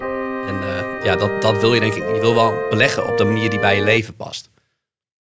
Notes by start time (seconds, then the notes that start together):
0.00 C4 G4 C5 D#5
1.00 G3 A#4
1.98 A3 F4 C5
2.98 A#3 A#4 D5
3.53 G#4